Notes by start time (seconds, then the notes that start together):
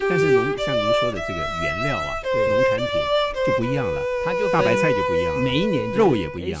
0.00 G4
0.57 D5
1.15 E5
2.23 C5
2.78 D5
3.34 C5
3.61 B4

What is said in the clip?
但是农像您说的这个原料啊，对，农产品就不一样了，它就大白菜就不一样了，每一年肉也不一样。